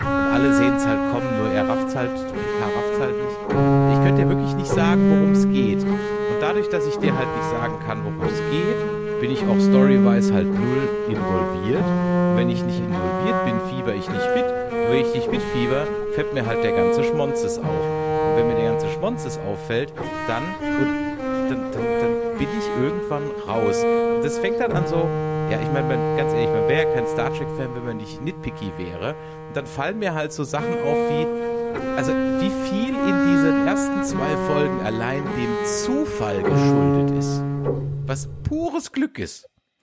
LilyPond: \new Staff \with { instrumentName = "double bass" } { \time 4/4 \tempo 4 = 51 cis'4 c'4 gis4 cis4 | g4 gis4 dis4 gis4 | g4 gis8 fis8 f4 fis4 | b8 ais8 gis4 ais4 dis4~ |
dis4 dis'8 d'8 c'8 ais8 gis4 | ais4 dis2.~ | dis2 ais4 c'4 | cis'4 fis4 gis4 cis4 | }